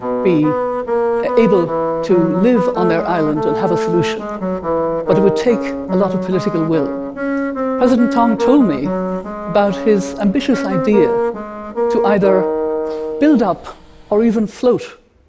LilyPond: \new Staff \with { instrumentName = "bassoon" } { \time 4/4 \tempo 4 = 143 b,4 b4 ais4 b4 | e4 fis4 b8 a8 gis4 | a2 gis8 fis8 e4 | dis4 cis4 fis4 gis4 |
cis4 cis'4 c'4 cis'4 | ais8 gis8 fis4 gis4 cis4~ | cis4 cis'8 c'8 ais4 gis4 | ais4 dis2. | }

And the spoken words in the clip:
be able to live on their island and have a solution, but it would take a lot of political will. President Tong told me about his ambitious idea to either build up or even float